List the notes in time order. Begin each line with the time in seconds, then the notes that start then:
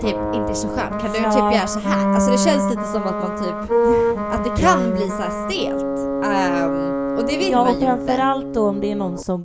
0.00 G#2
0.89 G#3
1.83 G3
2.74 G#3
3.68 A#3
4.14 G#3
4.60 F#3
5.07 G#3
5.53 C#3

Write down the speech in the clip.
typ inte så skönt. Kan du Ja. typ göra så här? Alltså det känns lite som att man typ... Att det kan bli så här stelt. Ehm, och det vill Ja, man ju inte. framförallt då om det är någon som